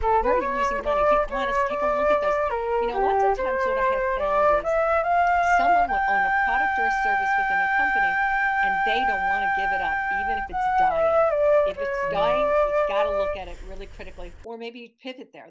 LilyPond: \new Staff \with { instrumentName = "flute" } { \time 4/4 \tempo 4 = 143 a'8 b'8 cis''4 d''4 cis''4 | d''2 ais'4 g'4 | c''2 d''4 e''4 | f''2 g''2~ |
g''1~ | g''1~ | g''4 fis''4 e''4 d''4 | cis''4 d''2. | }